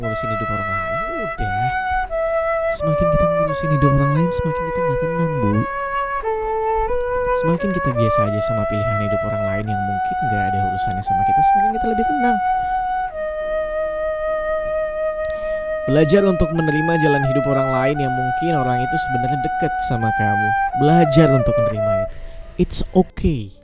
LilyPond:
\new Staff \with { instrumentName = "flute" } { \time 4/4 \tempo 4 = 87 e''2 fis''4 e''4 | d''4 cis''4 b'2 | cis''4 a'4 b'4 cis''8 d''8 | e''2 fis''2 |
g''4 fis''2 dis''4~ | dis''1 | gis''4 e''4 fis''2~ | fis''4 g''4 fis''8 e''8 d''8 e''8 | }